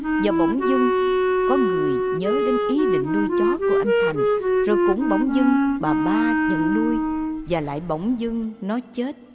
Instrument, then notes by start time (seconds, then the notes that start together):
clarinet
0.00 D#4
0.26 E4
0.58 F#4
2.20 G#4
2.75 F#4
3.02 D#4
3.28 F4
3.58 G4
3.84 A#4
4.14 G#4
4.40 F#4
4.67 F4
4.96 D#4
5.24 C#4
5.79 D#4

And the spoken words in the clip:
và bỗng dưng có người nhớ đến ý định nuôi chó của anh Thành, rồi cũng bỗng dưng bà ba nhận nuôi, và lại bỗng dưng nó chết